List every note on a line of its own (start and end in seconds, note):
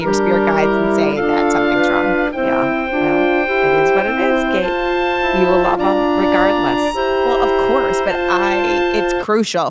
0.00 1.19 G3
0.00 0.60 D4
0.00 1.14 G4
0.00 1.15 A#4
0.62 1.15 E4
1.14 2.34 D4
1.14 2.30 F4
1.14 1.71 A4
1.14 2.30 F5
1.74 2.31 B4
2.31 2.90 C4
2.31 2.89 E4
2.31 5.77 C5
2.31 4.61 G5
2.90 3.48 D4
2.90 3.46 F4
3.46 4.05 E4
3.46 4.04 G4
4.04 4.63 C4
4.04 4.62 E4
4.61 6.93 F4
4.61 5.20 F4
4.61 5.77 A5
5.21 5.78 E4
5.77 6.93 D4
5.77 6.93 D5
5.77 8.09 A#5
6.93 8.09 E4
6.93 8.08 G4
6.93 9.23 C5
8.08 9.23 F4
8.08 9.23 A5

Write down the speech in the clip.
of your spirit guides and say that something's wrong. Yeah. Well, it is what it is, Kate. You will love them regardless. Well, of course, but I, it's crucial